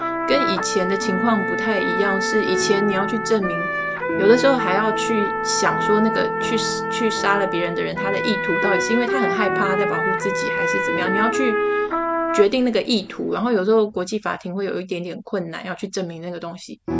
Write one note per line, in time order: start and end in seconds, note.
0.00 0.57 E4
0.59 3.41 A4
3.41 3.98 D5
4.00 4.57 B4
4.57 7.95 A4
7.95 9.07 B4
9.07 9.35 G4
9.36 9.63 F#4
9.63 9.91 G#4
9.91 10.20 A4
10.20 11.04 B4
11.04 11.33 A4
11.33 11.89 G#4
11.91 12.48 E4